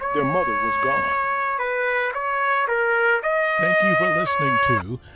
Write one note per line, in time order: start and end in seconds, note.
0.00 1.58 C#5
1.58 2.12 B4
2.13 2.67 C#5
2.67 3.21 A#4
3.22 4.26 D#5
4.26 4.79 C#5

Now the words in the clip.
Their mother was gone. Thank you for listening to